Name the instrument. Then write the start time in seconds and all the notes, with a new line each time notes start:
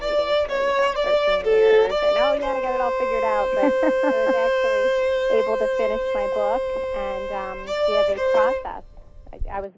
violin
0.00 D5
0.48 C#5
0.95 D5
1.44 A4
1.90 D5
2.41 C5
7.66 D5
8.16 C5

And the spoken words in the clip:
readings for, you know, 13 years and, oh yeah, I got it all figured out. But I was actually able to finish my book and um, give a process. I, I was